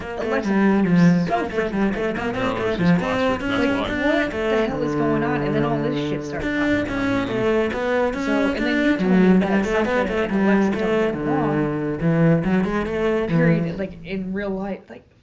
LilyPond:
\new Staff \with { instrumentName = "cello" } { \time 4/4 \tempo 4 = 140 ais8 a8 g4 f4 ais8 a8 | g8 a8 ais8 c'8 a8 f8 c'4 | cis'4 d'4 a4 d4~ | d2. d'4 |
cis'4 a4 b4 cis'4 | d'4 fis4 g8 a8 b8 a8 | g4 a4 d2 | e4 fis8 gis8 a4 e4 | }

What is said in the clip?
Alexa beat her so freaking quick, and I'm like, no, she squashed her. That's like why. what the hell is going on? And then all this shit started popping out. hmm So, and then you told me that Sasha and Alexa don't get along. Period. Like in real life, like